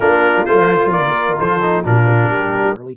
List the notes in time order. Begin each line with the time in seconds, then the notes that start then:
0.00 A#3 D4 F4 A#4
0.45 A3 F4 C5
0.91 A#3 A#4 D5
1.38 F3 A4 C5
1.61 D#4
1.84 A#2 D4 F4 A#4
2.29 G3 G4